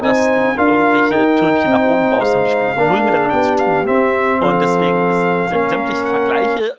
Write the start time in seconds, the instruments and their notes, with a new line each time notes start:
0.00 tuba C4, trombone D#4, horn C5, trumpet G#5
0.54 tuba D4, trombone F4, horn A#4, trumpet F5
1.10 tuba D#4, trombone D#4, trumpet G5
1.65 tuba C4, horn C5
2.19 tuba G#3, trumpet F5
2.75 tuba A#3, trombone D4, horn A#4
3.02 horn G#4
3.29 tuba B3, horn G4, trumpet G5
3.58 trumpet F5
3.85 trombone C4, tuba C4, trumpet E5
4.41 tuba F3, horn A4, trumpet F5
5.51 tuba A#3, trombone C#4, horn A#4
6.05 trumpet F#5
6.32 trumpet F5